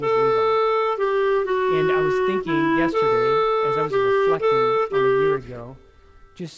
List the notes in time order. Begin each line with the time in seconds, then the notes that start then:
0.00 A4
0.97 G4
1.45 F#4
2.45 E4
2.92 A4
3.90 G4
4.39 A4
4.90 G4